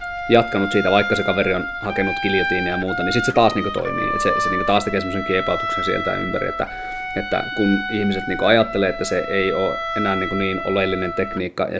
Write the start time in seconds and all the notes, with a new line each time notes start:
0.00 F5
1.89 G5
2.87 F5
3.33 D#5
3.84 D5
4.74 E5
6.66 F#5
8.58 E5